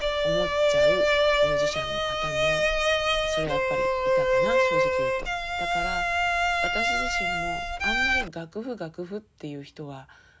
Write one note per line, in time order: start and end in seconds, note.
0.00 1.72 D5
1.72 3.45 D#5
3.48 5.22 C5
5.25 7.79 F5
7.79 8.23 G5